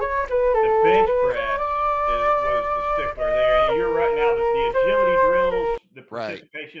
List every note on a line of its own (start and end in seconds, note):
0.00 0.26 C#5
0.29 0.54 B4
0.54 1.06 A4
1.06 1.32 B4
1.35 1.57 C#5
1.57 3.14 D5
3.17 3.68 D#5
3.68 4.72 A#4
4.73 5.50 C5
5.50 5.77 A#4